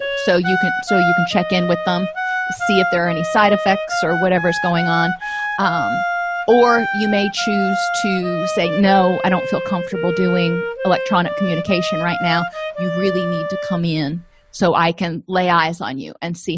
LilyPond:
\new Staff \with { instrumentName = "clarinet" } { \time 4/4 \tempo 4 = 139 cis''4 fis''4 f''4 dis''4~ | dis''4 fis''4 f''4 dis''4~ | dis''4 f''8 fis''8 gis''4 fis''4 | gis''4 f''2 g''4~ |
g''4 f''2 dis''4 | d''8 c''2~ c''8 ais'4~ | ais'4 c''4 d''4 dis''4 | f''4 dis''8 d''2~ d''8 | }